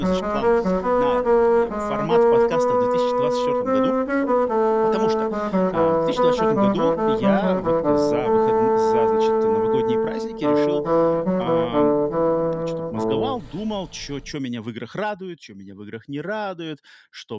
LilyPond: \new Staff \with { instrumentName = "bassoon" } { \time 4/4 \tempo 4 = 144 fis8 gis8 ais8 fis8 b4 ais4 | gis4 ais4 b2~ | b8. c'4 cis'8 b8 a4~ a16~ | a8. gis8 fis8 e4 b8 a8 g16~ |
g16 e8 a8 g8 fis8 e8 d4 a16~ | a1~ | a4 d4 e4 fis8 e8 | d4 e2 a,4 | }